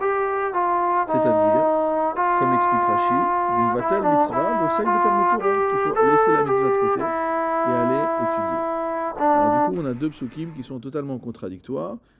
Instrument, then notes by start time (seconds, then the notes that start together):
trombone
0.00 G4
0.53 F4
1.07 D#4
2.15 F4
3.79 E4
4.01 D4
4.32 E4
4.85 F4
5.39 G4
5.95 A4
6.46 G4
6.99 E4
9.18 D4